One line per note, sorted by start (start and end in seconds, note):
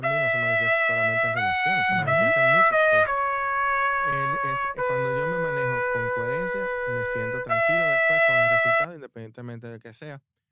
0.02 1.36 E5
1.36 2.04 F#5
2.06 2.71 E5
2.71 3.05 D#5
3.07 4.76 C#5
4.76 7.48 B4
7.48 8.85 E5